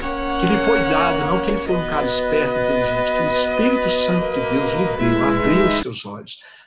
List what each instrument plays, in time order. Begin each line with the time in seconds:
0.00 cello A#3, viola C#4, violin C#5 F#5
1.65 cello B3, viola F#4, violin B4 D#5
4.17 cello A#3
4.98 cello G#3, viola E4, violin E5
5.40 viola D#4